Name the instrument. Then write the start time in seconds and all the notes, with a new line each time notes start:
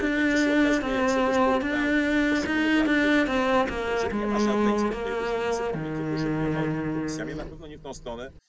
cello
0.00 D4
0.81 C4
1.61 D4
2.46 D#4
2.85 D4
3.26 C4
3.69 A#3
4.11 G#3
4.92 A#3
5.74 D#3